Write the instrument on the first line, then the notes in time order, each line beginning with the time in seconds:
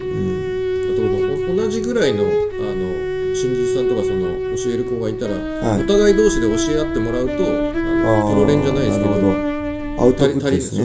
viola
0.00 F#4
1.99 G#4
2.51 F#4
5.23 D#4
5.77 E4
7.25 D4
7.73 E4
8.26 D4